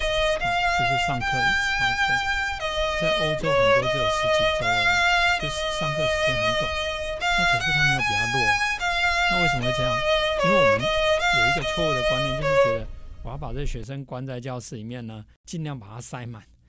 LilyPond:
\new Staff \with { instrumentName = "violin" } { \time 4/4 \tempo 4 = 150 dis''4 f''2 g''4~ | g''2~ g''8 dis''4.~ | dis''8 cis''4 dis''2 f''8~ | f''4. dis''2~ dis''8~ |
dis''2 f''4 fis''4 | gis''2 f''2 | dis''2 cis''4 dis''4 | f''4 dis''2 cis''4 | }